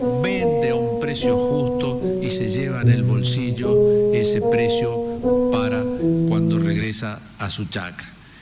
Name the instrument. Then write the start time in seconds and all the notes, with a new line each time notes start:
tuba
0.00 B3
0.40 A#3
1.21 B3
2.00 F#3
2.82 B2
3.62 G#3
4.41 A#3
5.23 B3
5.99 E3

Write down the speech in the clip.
vende a un precio justo y se lleva en el bolsillo ese precio para cuando regresa a su chacra.